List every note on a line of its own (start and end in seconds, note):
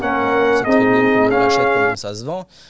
0.00 0.66 A#3
0.00 0.65 C#4
0.00 0.63 A#4
0.00 0.64 F#5
0.63 1.28 C4
0.63 1.31 D#4
0.63 1.94 G#4
0.63 1.29 D#5
1.28 1.94 C#4
1.28 1.95 C#4
1.28 1.95 F5